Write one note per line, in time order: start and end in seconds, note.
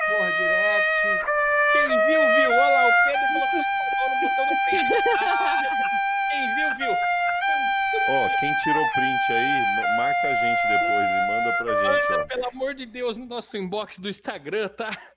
0.00 1.22 D#5
1.26 1.88 D5
1.88 2.49 D#5
2.49 3.10 F5
3.13 6.79 G5
6.79 7.41 F5
7.41 8.62 G5
8.62 8.92 A5
8.92 9.82 G5
9.82 11.66 F5
11.66 12.28 D5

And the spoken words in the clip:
Porra, direct. Quem viu, viu. Olha lá, o Pedro falou que tá com a mão no botão do print. Ah, quem viu, viu. Ó, quem tirou print aí, ma- marca a gente depois e manda pra gente, Manda, ó. pelo amor de Deus, no nosso inbox do Instagram, tá?